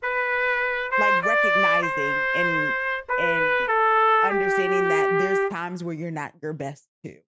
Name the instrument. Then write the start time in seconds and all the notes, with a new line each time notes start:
trumpet
0.02 B4
0.91 C5
1.22 D5
1.82 C5
3.09 B4
3.68 A4
4.29 G4